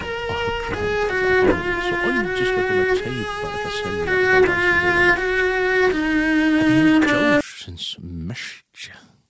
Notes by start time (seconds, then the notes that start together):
0.00 A#4
0.73 G#4
1.09 F#4
1.51 F4
2.24 F#4
2.96 G#4
4.07 F#4
4.46 F4
5.16 F#4
5.91 D#4
7.05 D4